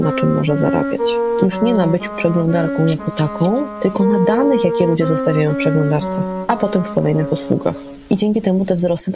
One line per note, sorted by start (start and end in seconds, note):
0.00 0.45 C4
0.45 0.95 C#4
0.97 1.47 A#3
1.49 1.98 F#3
1.98 2.45 G#3
2.45 2.95 C#4
2.98 3.97 G#3
3.97 4.97 A#3
4.99 5.44 C4
5.44 5.94 C#4
5.99 6.48 F#3
6.48 6.96 G#3
6.96 7.96 C#3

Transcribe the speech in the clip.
na czym może zarabiać. Już nie na byciu przeglądarką jako taką, tylko na danych, jakie ludzie zostawiają w przeglądarce, a potem w kolejnych usługach. I dzięki temu te wzrosty